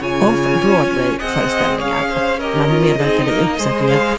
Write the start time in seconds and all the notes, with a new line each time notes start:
0.00 C#3 F4 C#5 G#5
0.60 C#4
1.18 C4 G#4 D#5 F#5
1.77 C#4 C#5 F5
2.09 C5
2.39 G4 A#4 D#5
2.69 F4
2.98 C4 D#4 G#4
3.26 A#3 A#4
3.58 G#3 G#4 C5
3.88 F5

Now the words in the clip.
off-Broadway-föreställningar och när hon medverkade i uppsättningen